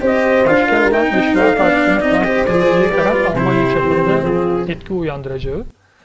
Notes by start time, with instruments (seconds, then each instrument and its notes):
0.00 tuba C4, cello G4, horn C5, trumpet D#5
0.47 tuba D4, cello F4, trumpet F5
0.67 horn A#4
0.91 tuba D#4, cello D#4, trumpet G5
1.11 tuba C4, horn D#5
1.34 tuba A3, horn C5, trumpet F5
1.55 tuba B3, cello D4, horn D5
2.00 tuba C4, cello D#4, trumpet D#5
2.24 cello G4, horn C5
2.45 tuba F3, cello G#4, trumpet D5
2.89 tuba G3, cello G4, horn B4
3.11 cello F4
3.33 tuba C3, cello E4, horn G4, trumpet C5
3.77 tuba E3, cello C4
4.23 tuba F3, horn F4, trumpet G#4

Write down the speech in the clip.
Aşikar olan Yeşiller Partisi'nin Frankfurt'ta vereceği karar Almanya çapında etki uyandıracağı.